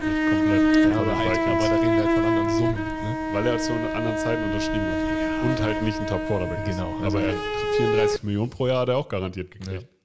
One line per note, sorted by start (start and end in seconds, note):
0.00 0.91 D#4
0.92 2.74 E4
2.74 7.29 D#4
7.29 8.16 G#4